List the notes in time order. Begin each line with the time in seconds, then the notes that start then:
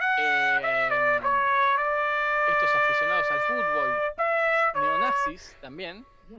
0.00 F#5
0.62 E5
0.89 D5
1.23 C#5
1.77 D5
4.17 E5
4.74 C#5